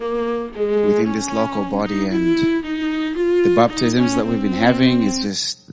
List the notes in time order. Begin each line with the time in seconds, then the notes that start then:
0.00 A#3
0.55 G#3
1.05 C#4
1.84 D#4
2.11 E4
2.63 D#4
3.14 F4
3.69 D#4
3.97 C#4
4.23 C4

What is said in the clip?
within this local body, and the baptisms that we've been having is just